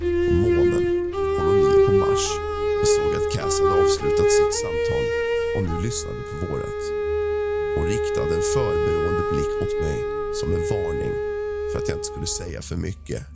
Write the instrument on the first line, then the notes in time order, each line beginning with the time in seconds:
viola
0.01 F4
1.13 G4
2.25 G#4
3.40 G4
3.99 G#4
4.53 A#4
5.67 G#4